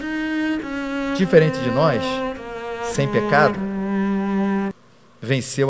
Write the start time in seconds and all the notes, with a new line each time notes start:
0.00 D#4
0.62 C#4
1.21 C4
2.35 A#3
2.95 G#3
3.55 G3